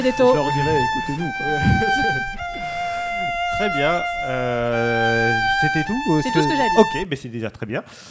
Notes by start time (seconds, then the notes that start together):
0.00 A5
1.18 G5
2.37 F5
4.71 G5
5.86 A5